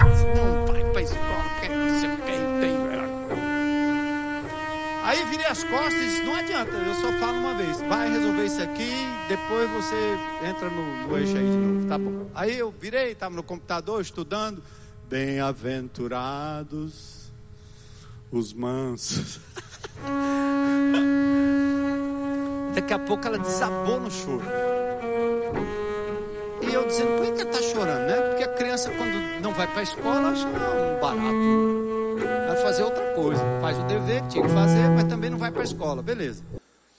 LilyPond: \new Staff \with { instrumentName = "double bass" } { \time 4/4 \tempo 4 = 54 ais4 dis'8 d'8 c'4 d'4 | dis'4 e'4 f'4 d'4 | dis'2 g4 gis4~ | gis1~ |
gis2 cis'2~ | cis'4 fis4 b8 ais8 gis4 | ais4 b4 e'8 dis'8 cis'8 b8 | a4 b4 b,4 e4 | }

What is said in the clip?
Disse, não vai para a escola, porque não sei o que tem. Aí virei as costas e disse, não adianta, eu só falo uma vez. Vai resolver isso aqui, depois você entra no, no eixo aí de novo. Tá bom. Aí eu virei, estava no computador estudando. Bem-aventurados os mansos. Daqui a pouco ela desabou no choro. E eu dizendo, por que ela está chorando, né? Porque a criança, quando não vai para a escola, acha um barato, né? Vai fazer outra coisa. Faz o dever que tinha que fazer, mas também não vai para a escola, beleza.